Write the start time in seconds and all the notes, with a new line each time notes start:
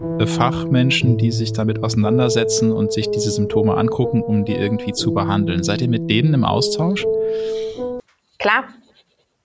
0.00 E3
1.00 A2
2.02 A3
3.00 G#3
3.49 A3
4.01 A#3
4.47 B3
4.99 E3
6.49 G#3
6.99 A3
7.77 B3